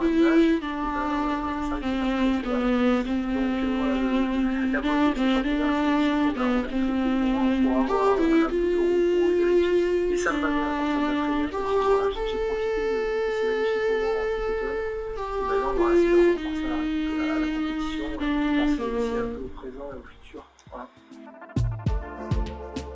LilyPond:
\new Staff \with { instrumentName = "viola" } { \time 4/4 \tempo 4 = 99 e'4 d'2 c'4 | b4 c'2. | d'8 c'8 d'4. b8 c'4~ | c'4 g'8 e'8 f'2~ |
f'4 d'2 g'4 | a'1~ | a'4 g'4 f'4 dis'4~ | dis'2 d'4 ais4 | }